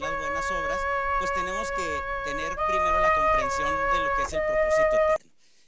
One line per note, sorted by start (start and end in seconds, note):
0.00 2.57 C#5
2.57 3.41 D#5
3.41 4.26 C#5
4.32 5.16 D#5